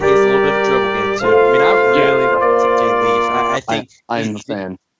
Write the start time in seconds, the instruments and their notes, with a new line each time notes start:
0.00 tuba G3, trombone G4, horn A#4, trumpet D5
1.18 tuba A3, trombone F4, horn C5, trumpet F5
2.40 tuba A#3, trumpet D5
2.98 horn A#4